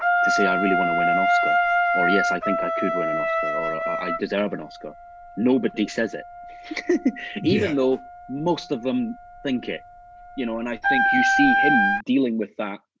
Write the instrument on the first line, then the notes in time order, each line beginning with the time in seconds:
trumpet
0.00 F5
2.41 E5
4.20 F5
10.83 G5